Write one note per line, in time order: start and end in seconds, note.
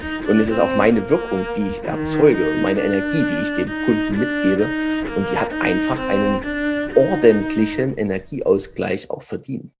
0.00 0.23 D#4
0.24 0.47 D4
0.49 0.91 C4
0.91 1.83 A#3
1.87 2.32 D#3
2.32 2.76 D#4
2.76 3.67 D4
3.67 4.12 D#4
4.16 4.58 D4
4.58 5.04 D#4
5.07 5.50 A#3
5.50 5.96 D#4
5.96 6.42 C4
6.43 6.89 D4
6.91 7.83 D#4